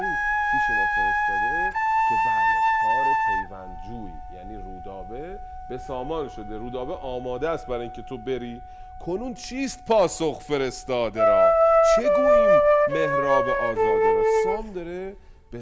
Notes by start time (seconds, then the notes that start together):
0.00 G#5
1.73 A5
3.43 F#5
11.15 E5
12.03 D5
12.89 C#5
13.75 A4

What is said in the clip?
ای پیش ما فرستاده که بله کار پیوند جوی یعنی رودابه به سامان شده. رودابه آماده است برای اینکه تو بری. کنون چیست پاسخ فرستاده را؟ چه گوییم مهراب آزاده را؟ سام داره به